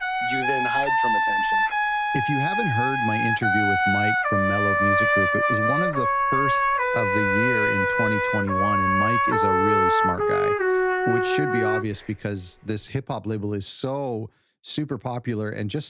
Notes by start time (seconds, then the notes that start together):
0.00 F#5
0.42 G#5
0.85 A5
1.70 G#5
3.41 F#5
4.24 D5
5.93 C#5
6.78 B4
8.48 C#5
9.31 A4
10.18 G#4
10.59 F#4